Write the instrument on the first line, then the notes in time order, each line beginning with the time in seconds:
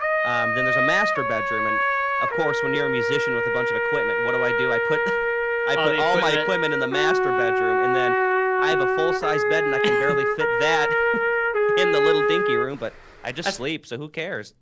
trumpet
0.00 D#5
1.15 C#5
2.31 A#4
6.91 F#4
9.23 G#4
10.39 A#4
11.54 G#4